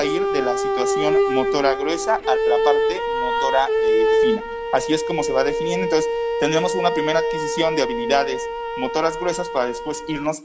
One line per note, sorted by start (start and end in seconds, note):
0.00 2.20 G4
2.23 2.95 A4
2.95 3.66 A#4
3.66 4.39 A4
4.39 10.24 A#4